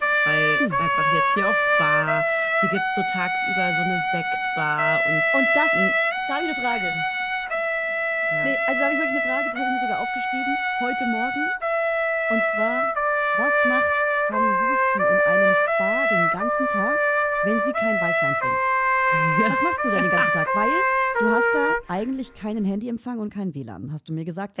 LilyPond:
\new Staff \with { instrumentName = "trumpet" } { \time 4/4 \tempo 4 = 88 d''4 cis''4 d''4 e''4 | fis''2. e''4~ | e''4 fis''2 e''4~ | e''2 fis''2~ |
fis''4 e''2 d''4~ | d''4 c''4 d''4 e''4 | d''2 e''4 c''4~ | c''4 d''4 c''4 ais'4 | }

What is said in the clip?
Weil einfach jetzt hier auch Spa, hier gibt's so tagsüber so eine Sektbar und Und das, da habe ich eine Frage. ja. Nee, also da habe ich wirklich eine Frage, das habe ich mir sogar aufgeschrieben, heute Morgen. Und zwar, was macht Fanny Husten in einem Spa den ganzen Tag, wenn sie keinen Weißwein trinkt? Was machst du da den ganzen Tag? Weil du hast da eigentlich keinen Handyempfang und keinen WLAN, hast du mir gesagt.